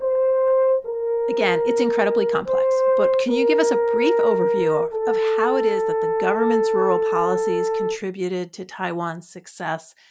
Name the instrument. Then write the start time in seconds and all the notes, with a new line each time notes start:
horn
0.00 C5
0.84 A#4
2.45 C5
3.27 A#4
4.91 A4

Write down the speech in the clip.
Again, it's incredibly complex, but can you give us a brief overview of, of, how it is that the government's rural policies contributed to Taiwan's success